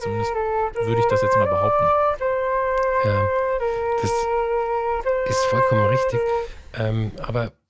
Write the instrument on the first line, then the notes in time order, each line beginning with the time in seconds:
flute
0.00 A#4
0.34 A4
0.75 A#4
1.09 C5
1.44 D5
2.20 C5
3.59 A#4
5.04 C5
6.11 A#4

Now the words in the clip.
Zumindest würde ich das jetzt mal behaupten. Ja, das ist vollkommen richtig. Ähm, aber